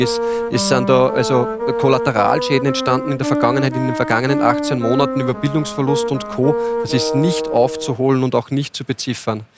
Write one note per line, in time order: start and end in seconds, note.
0.00 0.51 A#3
0.51 1.04 G3
1.05 1.58 A3
1.58 2.11 A#3
2.13 2.64 B3
2.64 3.17 C4
3.21 3.70 D4
3.70 4.23 D#4
4.26 4.79 D4
4.79 5.31 C4
5.31 5.84 G#3
5.84 6.11 A#3
6.12 6.39 G#3
6.42 6.87 A#3
6.87 7.94 D#3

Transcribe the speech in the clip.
Es, es sind da also Kollateralschäden entstanden in der Vergangenheit, in den vergangenen 18 Monaten über Bildungsverlust und Co. Das ist nicht aufzuholen und auch nicht zu beziffern.